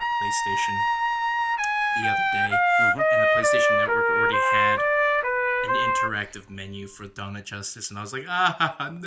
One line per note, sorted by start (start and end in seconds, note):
0.00 1.57 A#5
1.57 2.03 G#5
2.03 2.48 G5
2.50 2.96 F5
2.97 3.42 D#5
3.42 3.87 D5
3.88 4.32 A#4
4.32 4.77 C5
4.77 5.22 D5
5.23 5.67 B4
5.67 6.12 C5